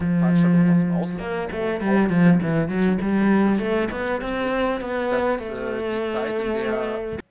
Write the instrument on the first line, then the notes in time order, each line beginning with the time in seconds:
cello
0.00 F3
1.18 A#3
1.52 A3
1.80 G3
2.09 F3
2.42 E3
2.68 F#3
3.01 G3
3.58 A3
3.91 B3
4.21 C4
4.80 B3
5.38 A3